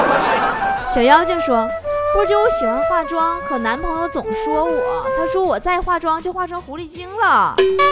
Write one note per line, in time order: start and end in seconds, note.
0.00 0.20 G5
0.23 0.41 A5
0.41 0.51 G5
0.52 0.60 A5
0.60 0.80 G5
0.84 1.01 F#5
1.01 1.81 E5
1.83 2.22 D5
2.22 3.02 E5
3.02 4.22 C#5
4.23 4.62 A4
4.62 5.02 B4
5.02 5.42 C5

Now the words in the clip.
小妖精说：“波姐，我喜欢化妆，可男朋友总说我，他说我再化妆就化成狐狸精了。